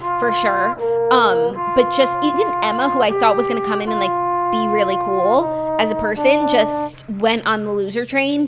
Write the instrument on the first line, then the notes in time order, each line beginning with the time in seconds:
trombone
0.00 F4
0.76 A#3
1.53 F4
3.08 G4
3.86 F4
5.38 D#4
6.15 D4